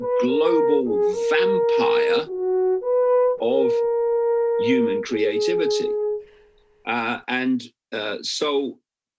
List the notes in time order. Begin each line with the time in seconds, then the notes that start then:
0.00 B4
0.27 A#4
0.86 G#4
1.13 A#4
2.26 F#4
2.81 B4
3.38 A#4
5.09 G#4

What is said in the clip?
global vampire of human creativity uh, and uh, so